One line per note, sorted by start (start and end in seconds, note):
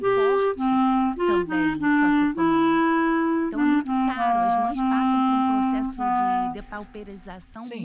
0.00 0.55 G4
0.55 1.15 C4
1.16 1.45 F4
1.46 1.76 D#4
1.79 2.34 D4
2.34 3.52 E4
3.52 3.82 D4
3.84 4.14 C4
4.15 4.74 A#3
4.74 5.92 C4
5.96 6.55 B3